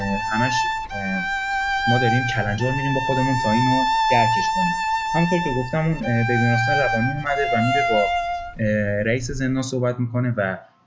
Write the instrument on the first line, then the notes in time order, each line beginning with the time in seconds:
violin
0.00 A5
0.89 G5
2.59 A5
6.02 G5
7.25 F5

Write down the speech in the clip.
همش ما داریم کلنجار میریم با خودمون تا اینو درکش کنیم. همونطور که گفتم اون به بیمارستان روانی اومده و میره با رئیس زندان صحبت می‌کنه و